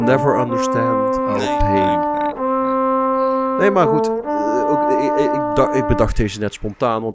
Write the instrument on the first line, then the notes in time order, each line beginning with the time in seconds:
trombone
0.00 D4
0.47 C4
1.41 D4
2.37 C4
3.77 A3
4.23 D4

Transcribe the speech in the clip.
never understand our nee, pain. nee, nee. Nee, maar goed. eh, ook, ik, ik, ik ik bedacht deze net spontaan, want